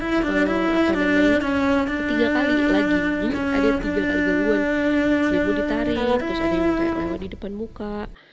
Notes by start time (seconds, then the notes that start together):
0.00 E4
0.23 D4
0.47 E4
0.94 D4
1.41 C#4
1.87 D4
3.34 C#4
3.82 D4
5.96 B3
6.19 E4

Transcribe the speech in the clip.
eh, apa namanya ketiga kali lagi. Jadi ada tiga kali gangguan. Selimut ditarik terus ada yang kayak lewat di depan muka.